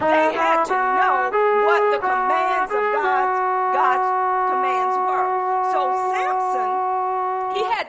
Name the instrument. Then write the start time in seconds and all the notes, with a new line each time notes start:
trombone
0.00 D#4
0.34 E4
0.69 F#4
1.31 G#4
2.01 F#4
2.69 G#4
3.02 F#4